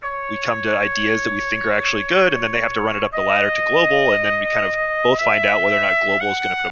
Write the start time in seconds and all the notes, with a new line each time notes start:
0.02 C#5
3.11 D#5
5.18 E5
6.20 F#5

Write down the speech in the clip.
we come to ideas that we think are actually good, and then they have to run it up the ladder to global, and then we kind of both find out whether or not global is going to put a